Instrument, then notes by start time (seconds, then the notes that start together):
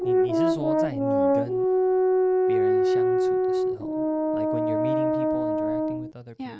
horn
0.00 F#4
0.28 E4
0.59 D#4
0.89 C#4
1.46 F#4
3.80 D#4